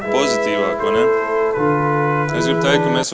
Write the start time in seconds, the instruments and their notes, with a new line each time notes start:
0.00 tuba G#3, trombone E4, horn B4, trumpet E5
0.78 tuba A3, horn A4, trumpet C5
1.52 tuba D3, trombone F4, trumpet B4
2.27 tuba E3, trombone E4, horn G#4
2.69 trombone D4